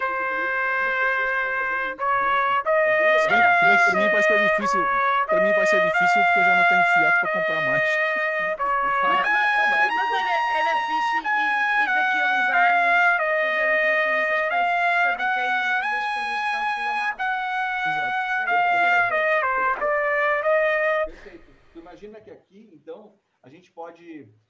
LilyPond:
\new Staff \with { instrumentName = "trumpet" } { \time 4/4 \tempo 4 = 91 c''2. cis''4 | dis''4 f''4 dis''4 cis''4 | dis''4 f''2 dis''4~ | dis''4 cis''4 gis''4 ais''4~ |
ais''4 gis''4 fis''4 f''4 | dis''2 f''4 fis''4 | gis''2 fis''2 | f''4 dis''8 c''8 d''4 dis''4 | }